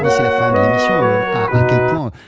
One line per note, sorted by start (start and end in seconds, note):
0.00 0.49 A#3
0.00 1.51 F#4
0.00 0.75 C#5
0.00 0.52 F#5
0.50 0.99 B3
0.50 1.01 D#5
0.77 1.26 B4
0.99 1.48 F#3
0.99 1.47 C#5
1.26 1.49 A#4
1.47 1.98 B2
1.47 1.98 D#4
1.47 1.98 F#4
1.47 1.96 B4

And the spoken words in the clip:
d'ici la fin de l'émission, euh, à, quel point